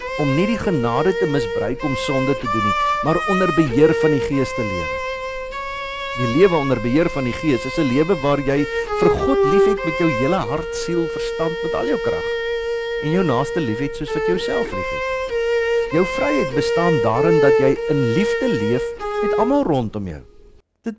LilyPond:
\new Staff \with { instrumentName = "viola" } { \time 4/4 \tempo 4 = 98 c''4 ais'2 c''4 | d''4 dis''4 ais'4 c''4~ | c''4 cis''2 c''4~ | c''2 ais'8 gis'8 g'4 |
c''4 ais'2.~ | ais'2. a'8 ais'8 | c''4 ais'4 c''4 ais'4 | a'4 ais'2 gis'4 | }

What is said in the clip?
om nie die genade te misbruik om sonde te doen nie, maar onder beheer van die Gees te lewe. Die lewe onder beheer van die Gees is 'n lewe waar jy vir God liefhet met jou hele hart, siel, verstand, met al jou krag en jou naaste liefhet soos wat jy jouself liefhet. Jou vryheid bestaan daarin dat jy in liefde leef met almal rondom jou. Dit